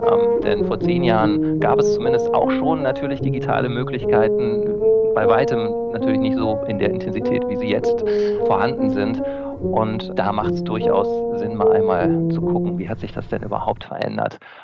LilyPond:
\new Staff \with { instrumentName = "tuba" } { \time 4/4 \tempo 4 = 150 ais4 gis8 fis8 f4 dis4 | gis4 ais4 c'4 cis'4 | cis2 gis2 | a4 ais2 c'4 |
cis'4 fis4 b4. ais8 | gis4 ais4 c'4 cis'4 | fis2 f4 ais4~ | ais4 a4 e4 f4 | }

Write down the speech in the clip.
Ähm, denn vor zehn Jahren gab es zumindest auch schon natürlich digitale Möglichkeiten, bei weitem natürlich nicht so in der Intensität, wie sie jetzt vorhanden sind. Und da macht es durchaus Sinn, mal einmal zu gucken, wie hat sich das denn überhaupt verändert.